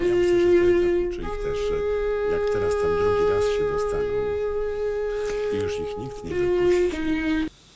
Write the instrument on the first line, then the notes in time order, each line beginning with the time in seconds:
viola
0.00 F4
1.22 G#4
6.30 F4
6.92 D#4